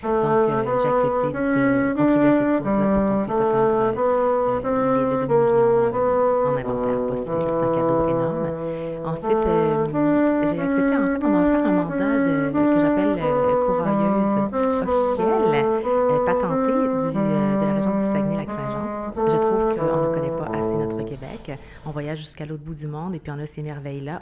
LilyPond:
\new Staff \with { instrumentName = "bassoon" } { \time 4/4 \tempo 4 = 91 a4 b4 cis'4 d'4 | g4 a4 b4 c'4 | ais4 b4 b,4 e4~ | e2 a4 d'4 |
cis'4 d'4 cis'4 d'4 | b4 g4 c'8 b8 a4 | b4 c'4 g2 | gis4 a4 e4 a,4 | }